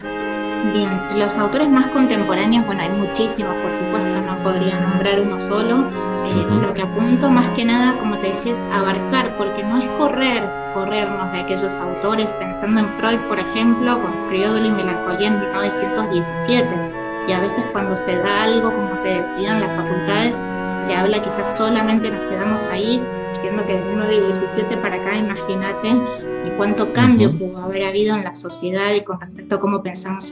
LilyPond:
<<
  \new Staff \with { instrumentName = "clarinet" } { \time 4/4 \tempo 4 = 71 c''4 f''4 dis''4 cis''4 | c''4 cis''4 ais'4 gis'4 | cis''2 dis''2 | f''2 e''4 gis''4~ |
gis''4 fis''2 gis''4 | a''4 fis''2 gis''4 | fis''4 e''4 dis''4 cis''4~ | cis''2 dis''4 b'4 | }
  \new Staff \with { instrumentName = "saxophone" } { \time 4/4 gis'2.~ gis'8 g'8 | gis'2 fis'8 f'8 dis'4 | cis'8 dis'8 f'4 ais'4 gis'4~ | gis'2. cis''4~ |
cis''2 b'2 | cis''4 b'2. | ais'4 gis'4 fis'8 gis'8 ais'4~ | ais'2 b'4 fis'4 | }
  \new Staff \with { instrumentName = "cello" } { \time 4/4 dis'4 cis'4 dis'4 cis'4 | dis'4 cis'2 c'8 ais8 | gis4 cis'2 c'4 | cis'2. e'4~ |
e'2 dis'4 e'4~ | e'4 dis'2 e'8 dis'8 | cis'4 b8 cis'8 dis'8 f'8 fis'4~ | fis'2. dis'4 | }
  \new Staff \with { instrumentName = "cello" } { \time 4/4 gis4 cis'4 c'4 ais4 | gis8 fis8 f4 fis2 | f4 ais8 gis8 fis4 gis4 | cis2. cis'4 |
gis4 a4 b4 e4 | a4 b2 e4 | fis4 gis8 ais8 b4 fis4~ | fis2 b4 b,4 | }
>>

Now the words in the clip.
Bien, los autores más contemporáneos, bueno, hay muchísimos, por supuesto, no podría nombrar uno solo. Eh, lo que apunto más que nada, como te decía, es abarcar, porque no es correr, corrernos de aquellos autores, pensando en Freud, por ejemplo, cuando escribió Duelo y Melancolía en 1917. Y a veces cuando se da algo, como te decía, en las facultades, se habla quizás solamente nos quedamos ahí, siendo que de 1917 para acá, imagínate, y cuánto cambio pudo haber habido en la sociedad y con respecto a cómo pensamos